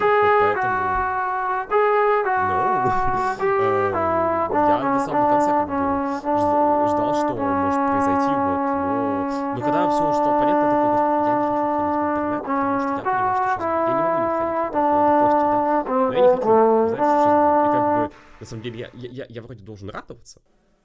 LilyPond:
\new Staff \with { instrumentName = "trombone" } { \time 4/4 \tempo 4 = 106 gis'4 fis'2 gis'4 | fis'2 g'4 e'4 | d'8 cis'8 d'4 cis'4 d'4~ | d'4 cis'2.~ |
cis'4 d'2.~ | d'2 cis'4 fis'4 | e'2 d'2 | c'8 b8 a4 d'2 | }